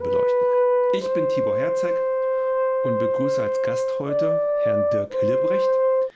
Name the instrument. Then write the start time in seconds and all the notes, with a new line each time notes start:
horn
0.00 B4
1.01 C5
4.06 D5
5.10 C5